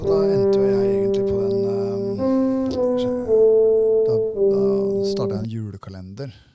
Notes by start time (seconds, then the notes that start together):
0.02 G3
2.17 C4
2.72 B3
3.26 A3
4.34 G3